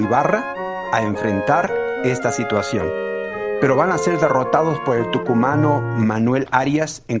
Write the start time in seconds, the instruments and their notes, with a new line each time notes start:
0.00 tuba C#4, trombone F4, horn C#5, trumpet G#5
0.54 tuba F#3, trombone F#4, trumpet A#5
0.85 trombone F4
1.09 tuba G#3, trombone D#4, horn C5, trumpet G#5
1.66 tuba A#3, trombone A#4, horn C#5, trumpet F#5
1.95 tuba C4, horn D#5
2.19 tuba C#4, trombone G#4, trumpet F5, horn F5
2.47 horn C#5
2.74 tuba G3, trombone A#4, trumpet D#5
3.31 tuba G#3, trombone G#4, horn C5
3.58 trombone G4
3.84 trombone F4, trumpet F5
3.90 tuba A3
4.42 tuba A#3, trumpet C#5
4.69 horn A#4
4.94 tuba F3, trombone D#4, horn A4, trumpet C5
5.25 trombone C#4, trumpet A#4
5.50 tuba A#2, horn F4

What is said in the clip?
Ibarra a enfrentar esta situación. Pero van a ser derrotados por el tucumano Manuel Arias en